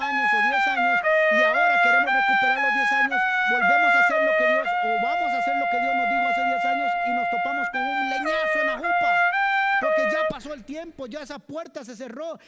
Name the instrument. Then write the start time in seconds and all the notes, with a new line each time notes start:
trumpet
0.00 G#5
0.52 G5
0.76 F5
1.03 D#5
1.53 F5
2.06 G5
2.56 G#5
3.10 F#5
3.61 F5
4.10 D#5
4.64 F5
7.73 G5
8.24 D#5
8.83 F5
9.32 G5
9.82 D#5